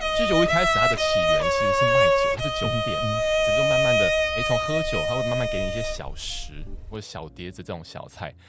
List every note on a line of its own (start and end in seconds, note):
0.00 0.48 D#5
0.48 0.95 E5
0.97 1.41 D#5
1.41 2.37 C#5
2.39 5.96 D#5